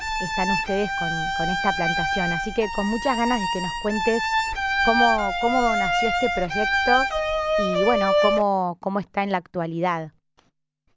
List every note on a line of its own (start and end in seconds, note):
0.00 0.65 A5
0.66 2.60 G5
2.60 3.89 A#5
3.89 4.53 A5
4.55 5.18 G5
5.18 6.47 F5
6.49 7.10 G5
7.10 7.74 D#5
7.74 8.39 D5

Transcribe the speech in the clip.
están ustedes con, con, esta plantación. Así que con muchas ganas de que nos cuentes cómo, cómo nació este proyecto y bueno, cómo, cómo está en la actualidad.